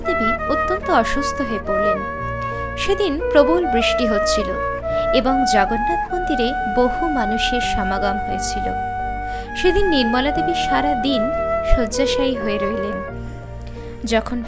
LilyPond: \new Staff \with { instrumentName = "flute" } { \time 4/4 \tempo 4 = 146 e''4 dis''4 cis''2 | dis''8. cis''2. b'16~ | b'8. fis''8 e''8 dis''4 cis''4 e''16~ | e''8. fis''4 gis''4 fis''4~ fis''16~ |
fis''1~ | fis''2. gis''4~ | gis''4 fis''2 e''4~ | e''4 b'4 cis''2 | }